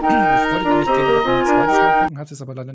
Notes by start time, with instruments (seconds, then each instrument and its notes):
0.00 bassoon D#4, clarinet D#4, oboe A#4, flute G5
0.43 flute A#5
0.63 bassoon D4, clarinet F4
0.86 bassoon C4, clarinet G4, oboe D#5
1.06 bassoon A#3
1.23 bassoon C4, clarinet F4, flute G#5
1.44 bassoon D4, oboe A#4
1.66 bassoon D#4, clarinet G4, flute G5
1.88 clarinet D#4